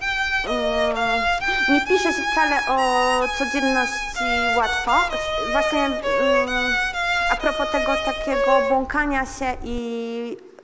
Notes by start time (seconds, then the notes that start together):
0.00 G5
0.46 D#5
0.95 F5
1.40 G5
1.85 G#5
2.77 A#5
3.21 G#5
4.15 F5
4.63 F#5
4.88 F5
5.09 D#5
6.02 C#5
6.47 F#5
6.93 F5
7.40 D#5
8.31 C#5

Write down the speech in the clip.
Mm, Nie pisze się wcale o codzienności łatwo. Właśnie mm, a propos tego takiego błąkania się i